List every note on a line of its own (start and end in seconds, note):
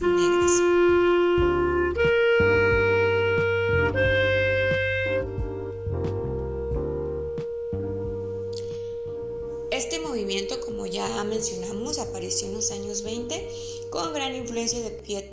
0.01 1.95 F4
1.95 3.91 A#4
3.94 5.23 C5
5.23 14.99 A#4